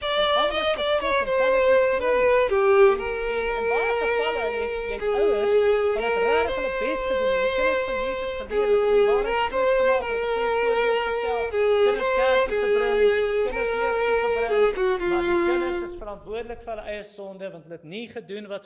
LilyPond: \new Staff \with { instrumentName = "violin" } { \time 4/4 \tempo 4 = 120 d''4 dis''8 d''8 cis''8 c''4. | b'4 g'4 ais'2~ | ais'2 gis'2 | ais'4 c''2.~ |
c''4 gis'4. ais'8 c''4 | ais'2. gis'4 | c''4 gis'2 ais'4~ | ais'4 gis'8 fis'8 f'2 | }